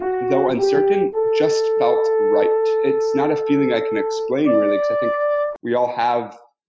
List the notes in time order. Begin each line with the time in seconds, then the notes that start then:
0.00 F#4
0.58 G4
1.13 A4
4.44 D5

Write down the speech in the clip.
though uncertain, just felt right. It's not a feeling I can explain really, because I think we all have